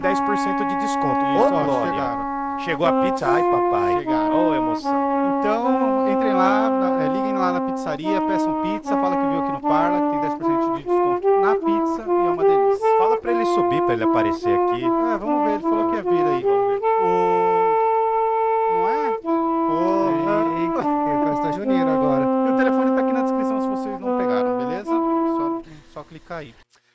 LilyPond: \new Staff \with { instrumentName = "saxophone" } { \time 4/4 \tempo 4 = 75 cis'2.~ cis'8 c'8 | f'4 dis'4 cis'4 c'4~ | c'2 dis'4 cis'4 | d'4 e'8 f'8 g'8 e'8 f'8 g'8 |
a'8 f'4 e'8 f'8 e'8 d'8 e'8 | f'8 g'8 a'2. | e'2 d'4 c'4~ | c'2 b4 e'4 | }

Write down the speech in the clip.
10% de desconto. Isso, Ô, ó, Glória! chegaram. Chegou a pizza? Ai, papai. Chegaram. Ô, emoção. Então, entrem lá, na- é, liguem lá na pizzaria, peçam pizza, fala que viu aqui no Parla, que tem 10% de desconto na pizza e é uma delícia. Fala pra ele subir, pra ele aparecer aqui. É, vamos ver, ele falou Vamos que ia vir aí. Vamos ver. O. Não é? Porra! Eita, foi festa junina agora. E o telefone tá aqui na descrição se vocês não pegaram, beleza? Só, só clicar aí.